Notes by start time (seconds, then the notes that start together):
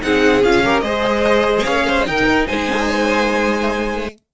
0.00 C4 D#4 G#4 F#5
0.43 C#4 F4 F5
0.64 G4 A#4
0.80 G#3 G#4 C5 D#5
1.64 C#4 C#5 F5
1.87 C5
2.04 D#4 A#4 G5
2.47 G#3 C5 G#5